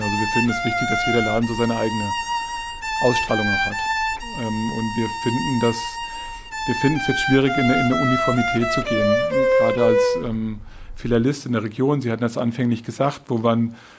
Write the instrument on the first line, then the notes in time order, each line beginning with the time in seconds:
violin
0.00 A5
0.48 F5
1.42 A#5
2.81 A5
3.28 G5
3.71 A5
4.20 A#5
6.51 A5
6.95 G5
7.46 F5
7.90 E5
8.35 F5
8.60 E5
8.85 D5
9.30 C5
9.77 B4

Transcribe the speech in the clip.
Also wir finden es wichtig, dass jeder Laden so seine eigene Ausstrahlung auch hat. Ähm, und wir finden das, wir finden es jetzt schwierig, in eine, in eine Uniformität zu gehen. Gerade als ähm, Filialist in der Region, Sie hatten das anfänglich gesagt, wo man,